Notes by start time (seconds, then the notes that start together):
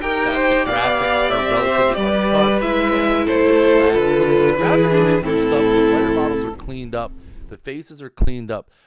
0.00 D#4 G4 A#4 G5
0.32 C5
0.65 B3 D5 F5
1.30 C4 E5
1.62 C5
1.94 G3 B4 D5
2.61 G#3 E4 E5
3.24 A3 A4 C5
3.91 D3 F4 B4
4.57 E3 E4 G#4
4.90 D4
5.21 A2 C4 E4 A4